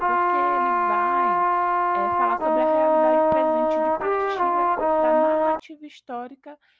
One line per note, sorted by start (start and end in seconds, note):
0.00 2.40 F4
2.40 4.00 D#4
4.00 4.37 G4
4.37 4.77 F4
4.79 5.59 D#4